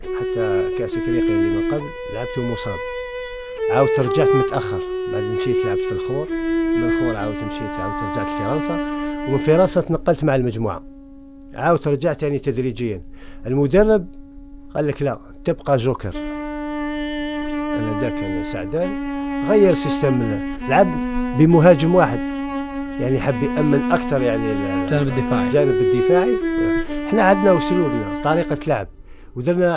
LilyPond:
\new Staff \with { instrumentName = "viola" } { \time 4/4 \tempo 4 = 67 fis'4 e'4 b'2 | a'8 g'8 fis'2 e'4 | d'2. cis'4~ | cis'1~ |
cis'2 d'2~ | d'4 cis'2 b4 | cis'2 b4 cis'4 | b8 fis'4 e'8 d'2 | }